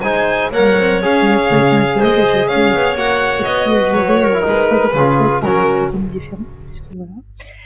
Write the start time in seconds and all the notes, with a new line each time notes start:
0.00 G#3 D#4 C5 G#5
0.51 A#3 A#4 C#5 F#5
0.76 C4
1.01 C#4 G#4 F5
1.50 C#3
1.96 C5 D#5
2.02 G#3
2.47 C#4 C#5 F5
2.73 B3
2.95 A#3 F#4 F#5
3.43 B3 D#5
3.71 B4
3.93 F#3 C#5
4.21 A#4
4.33 E4
4.41 G#3 D#4 B4
4.93 C#3 F4 G#4
5.41 F#3 C#4 F#4 A#4